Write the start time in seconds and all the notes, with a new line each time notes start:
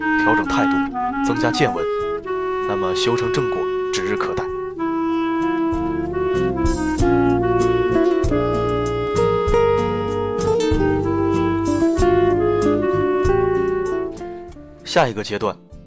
0.00 D#4
0.44 C#4
0.91 B3
1.11 C#4
1.33 D#4
1.53 B3
1.75 G#4
2.24 F#4
4.75 E4
6.09 F#4
6.53 E4
6.74 D#4
6.98 C#4
7.39 F#4
8.27 G#4
10.58 D#4
11.01 E4
11.91 F#4
12.36 G#4
12.78 F#4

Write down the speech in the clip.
调整态度，增加见闻，那么修成正果指日可待。下一个阶段